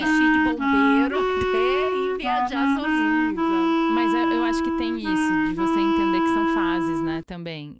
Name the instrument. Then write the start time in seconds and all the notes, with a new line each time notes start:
clarinet
0.00 D#4
0.57 C#4
1.09 F#4
2.21 B3
2.51 C#4
2.80 D#4
3.33 E4
5.00 D#4
5.54 E4